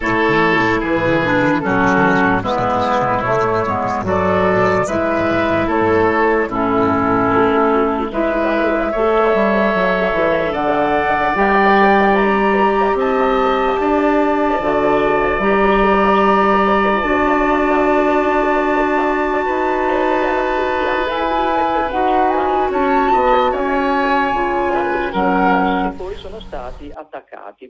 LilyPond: <<
  \new Staff \with { instrumentName = "flute" } { \time 4/4 \tempo 4 = 74 cis''4 b'4 a'4 b'4 | cis''4 d''4 e''4 cis''4 | a'2 e''2~ | e''4 fis''4 g''4 ais''4 |
a''2. ais''4~ | ais''4 a''2.~ | a''2 gis''4 fis''8 gis''8 | a''4 gis''2 fis''4 | }
  \new Staff \with { instrumentName = "oboe" } { \time 4/4 a'4 gis'4 fis'4 e'4~ | e'4 a'4 b'4 a'4 | e'2 b'4 cis''4~ | cis''4 d''2. |
dis''4 d''2.~ | d''1 | b'1 | cis''8 dis''8 cis''4. b'8 ais'4 | }
  \new Staff \with { instrumentName = "clarinet" } { \time 4/4 e'4. d'8 cis'4 b4 | a8 b8 fis'4 e'2 | cis'2 e'4 a'4~ | a'2 g'2~ |
g'2 fis'4 g'4~ | g'4 fis'2.~ | fis'2 e'4 fis'4~ | fis'2 f'4 cis'4 | }
  \new Staff \with { instrumentName = "bassoon" } { \time 4/4 a4 e4 fis4 gis4 | a8 gis8 fis4 gis4 a4 | a,4 a4 gis4 a8 g8 | fis8 e8 d4 g2 |
c'4 d'4 d4 g4~ | g4 d'2. | dis'2 e'4 dis'4 | cis'8 b8 cis'4 cis4 fis4 | }
>>